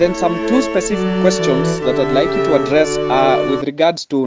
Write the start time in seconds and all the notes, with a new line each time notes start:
0.00 A3 E4 A4 C#5
0.89 F#3 F#4 D5
1.38 E3
1.79 D3 G4 E5
2.25 C#3
2.70 D3 F#4 D5